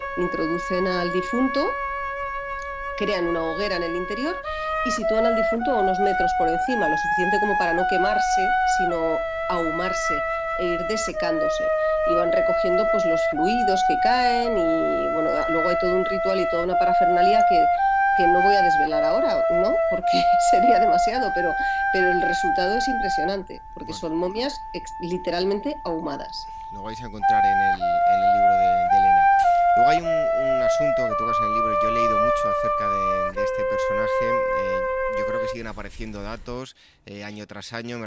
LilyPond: \new Staff \with { instrumentName = "flute" } { \time 4/4 \tempo 4 = 54 cis''1 | dis''8 e''8 fis''4 gis''4 fis''4 | e''2 dis''4 e''4 | fis''4 e''2 f''4 |
g''4 e''4 f''4 g''4~ | g''4 a''2.~ | a''8 g''8 f''4 g''8 f''8 e''4 | d''2 c''2 | }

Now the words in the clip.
introducen al difunto, crean una hoguera en el interior y sitúan al difunto a unos metros por encima, lo suficiente como para no quemarse, sino ahumarse e ir desecándose. Y van recogiendo pues los fluidos que caen y bueno, luego hay todo un ritual y toda una parafernalia que que no voy a desvelar ahora, ¿no? Porque sería demasiado, pero, pero el resultado es impresionante, porque son momias literalmente ahumadas. Lo vais a encontrar en el, en el libro de, Elena. Luego hay un, un, asunto que tocas en el libro, yo he leído mucho acerca de, este personaje, eh, yo creo que siguen apareciendo datos eh, año tras año, me